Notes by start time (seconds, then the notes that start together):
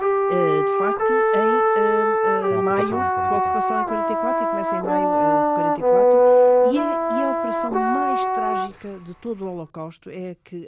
0.00 G4
0.99 A4
2.41 G4
2.90 F#4
3.87 E4
4.84 D4
5.79 B3
6.74 E4
7.73 F#4